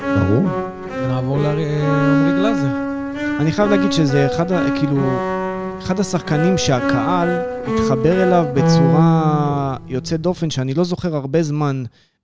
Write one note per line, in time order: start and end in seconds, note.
0.00 0.44 C#4
0.44 0.89 F#3
0.89 1.34 C4
1.36 1.79 G#3
1.79 3.15 C#4
3.15 3.60 D4
3.63 4.08 C#4
4.08 4.50 B3
4.50 4.95 C#4
4.96 6.30 F#3
6.30 6.75 B3
6.76 7.20 C#4
7.20 7.65 B3
7.66 8.11 A3
8.13 8.56 B3
8.56 9.47 E3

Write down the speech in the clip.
ברור. ונעבור לעומרי גלאזר. אני חייב להגיד שזה אחד, כאילו, אחד השחקנים שהקהל התחבר אליו בצורה יוצאת דופן, שאני לא זוכר הרבה זמן